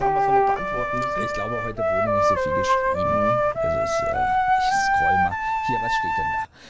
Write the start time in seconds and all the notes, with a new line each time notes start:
0.00 G4
0.55 D5
1.76 E5
2.06 D5
2.35 C5
2.94 D5
3.54 E5
4.13 F#5
4.70 G5
5.29 A5